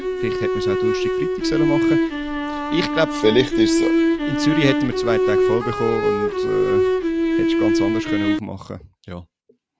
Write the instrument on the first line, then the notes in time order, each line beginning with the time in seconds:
viola
0.00 F#4
1.40 E4
2.10 D4
3.50 E4
4.18 D4
4.92 F#4
5.60 G#4
6.31 F#4
7.01 E4
8.04 D#4